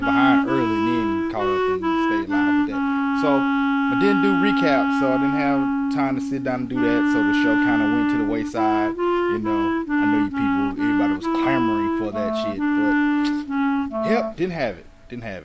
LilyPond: \new Staff \with { instrumentName = "clarinet" } { \time 4/4 \tempo 4 = 134 cis'4 e'2 fis'4 | e'4 d'4 cis'2~ | cis'1~ | cis'2. d'4~ |
d'2. e'4 | f'4 e'4 d'4 cis'4 | d'4 e'2 a4 | d'2 cis'4 a4 | }